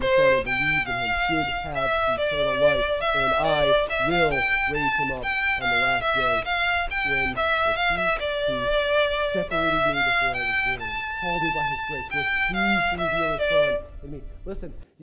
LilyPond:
\new Staff \with { instrumentName = "violin" } { \time 4/4 \tempo 4 = 139 c''4 g''4 f''2 | e''4 d''2 e''4 | d''4 e''8 f''8 g''4 a''4 | g''4 f''4 e''4 f''4 |
g''4 e''4 f''8 e''8 d''4~ | d''2 e''4 f''4 | g''4 a''2. | g''4 f''4 e''4 d''4 | }